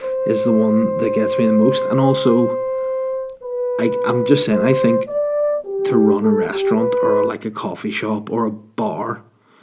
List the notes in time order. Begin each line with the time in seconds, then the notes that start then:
0.00 C5
3.41 B4
4.49 C5
5.07 D5
5.64 G4
6.21 A4
6.50 G4
6.76 B4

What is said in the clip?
is the one that gets me the most. And also, I, I'm just saying, I think to run a restaurant or like a coffee shop or a bar,